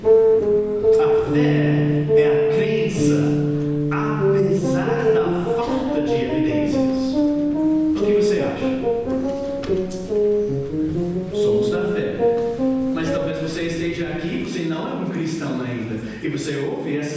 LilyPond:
\new Staff \with { instrumentName = "tuba" } { \time 4/4 \tempo 4 = 143 a4 gis4 a4 d4~ | d4 a2 d4~ | d2 g4 c'8 ais8 | a8 f8 ais8 c'8 d'8 ais8 dis'8 d'8 |
c'4 d'4 dis'4 gis4 | cis'8 c'8 ais8 c'8 cis'4 fis4 | gis4 cis8 dis8 f8 fis8 gis4~ | gis4 ais4 c'4 cis'4 | }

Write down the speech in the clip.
A fé é a crença, apesar da falta de evidências. O que você acha? Somos da fé. Mas talvez você esteja aqui, você não é um cristão ainda, e você ouve essa